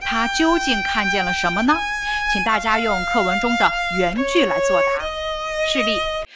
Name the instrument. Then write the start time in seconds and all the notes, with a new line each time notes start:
violin
0.00 G5
1.68 G#5
2.48 F5
4.16 C#5
4.99 D#5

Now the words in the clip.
他究竟看见了什么呢？请大家用课文中的原句来作答。示例：